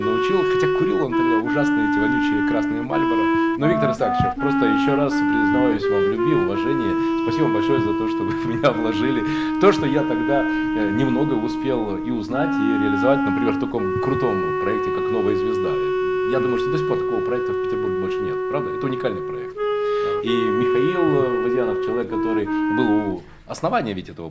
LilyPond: \new Staff \with { instrumentName = "clarinet" } { \time 4/4 \tempo 4 = 83 fis'4. e'8 d'2 | e'4 a8 b8 cis'4 d'4 | g'8 f'8 e'2. | dis'1~ |
dis'4 cis'2 fis'4~ | fis'1~ | fis'2. gis'4 | fis'2~ fis'8 e'8 dis'4 | }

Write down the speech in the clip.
научил, хотя курил он тогда ужасные эти вонючие красные Мальборо. Но, Виктор Исаакович, просто еще раз признаваюсь вам в любви, уважении. Спасибо вам большое за то, что вы в меня вложили. То, что я тогда э, немного успел и узнать, и реализовать, например, в таком крутом проекте, как «Новая звезда». Я думаю, что до сих пор такого проекта в Петербурге больше нет. Правда? Это уникальный проект. И Михаил Вазьянов, человек, который был у основания ведь этого